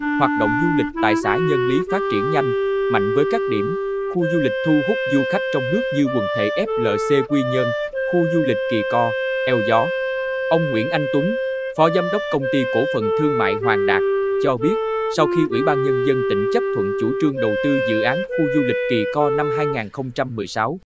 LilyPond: \new Staff \with { instrumentName = "clarinet" } { \time 4/4 \tempo 4 = 97 d'4. e'8 fis'4 g'4~ | g'2~ g'8. c''4~ c''16~ | c''4.~ c''16 d''4 a'4 d''16~ | d''8. c''2.~ c''16~ |
c''2. d''4 | c''4 a'4 g'4. a'8~ | a'8 f'8 g'2. | c''4. b'4. a'4 | }